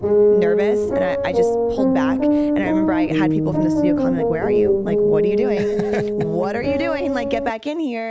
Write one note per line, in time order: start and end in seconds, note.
0.01 0.89 G#3
0.90 1.33 C#4
1.33 1.76 A#3
1.76 2.19 C4
2.19 2.64 D4
2.66 3.07 D#4
3.07 3.51 D#3
3.53 3.75 D#4
3.75 3.97 D4
3.97 4.18 C4
4.18 4.40 A#3
4.42 4.64 G#3
4.64 4.84 G3
4.84 6.61 G#3
6.63 7.50 C#4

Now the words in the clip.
nervous and I, I just pulled back. And I remember I had people from the studio call me like where are you? Like what are you doing? What are you doing? Like get back in here.